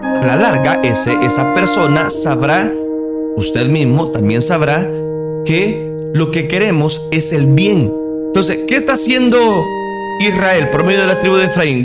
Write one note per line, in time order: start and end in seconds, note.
0.00 1.04 C4
0.00 1.05 D#4
0.00 1.08 C5
0.00 1.06 G#5
1.04 2.09 D4
1.04 2.13 F4
1.04 10.56 A#4
1.04 2.11 F5
2.11 11.59 D#4
2.11 4.22 D#4
2.11 9.48 G5
4.22 7.38 D#3
7.38 9.48 D#4
9.49 10.54 G3
9.49 10.54 A#5
10.56 11.59 G#3
10.56 11.59 C5
10.56 11.59 G#5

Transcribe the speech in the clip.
A la larga, ese, esa persona sabrá, usted mismo también sabrá que lo que queremos es el bien. Entonces, ¿qué está haciendo Israel por medio de la tribu de Efraín?